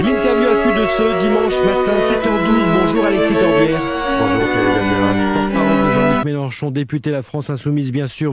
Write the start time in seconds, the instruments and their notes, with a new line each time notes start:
0.00 cello C#4, viola G#4, violin C#5 E5
0.73 cello A#3, viola F#4
1.48 cello B3, violin B4 D#5
1.85 cello A3
2.20 cello G#3, viola E4, violin E5
2.94 cello A3, violin A4 C#5
3.12 violin D5
3.32 violin C#5
3.67 cello A#3, violin C#5 F#5
4.05 viola C#4
4.40 cello B3, viola D4, violin F#4
4.79 cello G3, violin B4
5.16 violin A#4
5.49 viola C#4, violin B4 E5
5.89 viola B3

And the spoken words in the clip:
L'interview actu de ce dimanche matin, 7h12. Bonjour Alexis Corbière. Bonjour Thierry Dagiral. Porte-parole de Jean-Luc Mélenchon, député La France Insoumise, bien sûr.